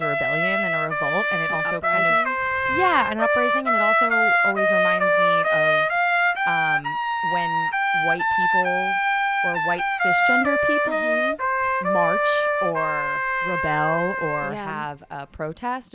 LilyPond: \new Staff \with { instrumentName = "trumpet" } { \time 4/4 \tempo 4 = 132 e''2 d''2 | e''4 c''2 d''4 | e''4 f''4 dis''4 d''4 | dis''4 f''4 g''4 ais''4~ |
ais''4 g''4 a''4 g''4~ | g''4 a''8 g''8 f''4 d''4 | dis''4 c''4 d''2 | c''1 | }